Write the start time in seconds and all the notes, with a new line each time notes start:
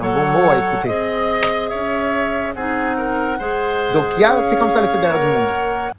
0.00 F#3 A4 C#5 F#5
0.85 C4 G#4 D#5
1.68 C#4 C#5 E5
2.54 C4 D#4 G#4 F#5
2.97 A#4
3.38 G#3 G#4 C5
4.21 C#4 C#5 F5
5.06 A#3 A#4 F#5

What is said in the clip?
un bon mot à écouter. Donc, il y a, c'est comme ça le CDR du monde.